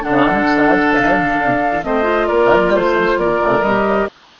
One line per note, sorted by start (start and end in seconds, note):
0.00 1.38 D3
0.00 1.80 D4
0.00 1.85 A4
0.00 0.92 F#5
0.94 1.83 F5
1.38 1.83 D4
1.81 2.29 A3
1.81 2.02 C4
1.81 2.27 C5
1.81 2.27 D#5
2.02 3.60 F4
2.27 2.74 A#3
2.27 2.72 A#4
2.27 2.72 D5
2.74 3.17 A3
2.74 3.18 C5
2.74 3.19 C5
3.17 3.39 A#3
3.17 4.08 A#4
3.17 3.62 D5
3.43 3.61 A3
3.61 4.06 G3
3.61 4.08 G4
3.61 4.08 D#5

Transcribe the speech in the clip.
ਨਾਨਕ ਸਾਜ ਕਹੈ ਬੇਨੰਤੀ, ਹਰ ਦਰਸ਼ਨ ਸੁਖ ਪਾਏਗਾ।